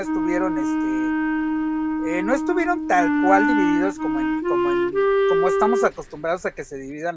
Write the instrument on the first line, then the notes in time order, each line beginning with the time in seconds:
clarinet
0.00 D#4
2.94 D4
3.95 D#4
4.41 F4
4.91 G4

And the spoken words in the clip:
estuvieron, este, eh, no estuvieron tal cual divididos como en, como en, como estamos acostumbrados a que se dividan